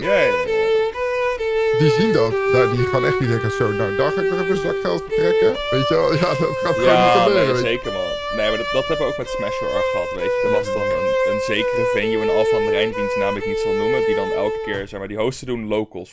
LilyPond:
\new Staff \with { instrumentName = "violin" } { \time 4/4 \tempo 4 = 130 b'4 a'4 b'4 a'4~ | a'4 g'4 fis'4 g'4~ | g'2. a'4 | d''4 c''2.~ |
c''4 d''2. | c''2 b'4 c''4~ | c''4 b'4 a'2 | b'4 a'2. | }